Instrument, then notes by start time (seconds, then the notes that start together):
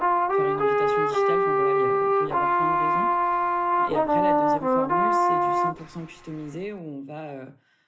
trombone
0.00 F4
0.29 G4
0.59 G#4
1.12 G4
2.32 F4
3.93 D#4
4.06 D4
4.60 C4
4.89 F4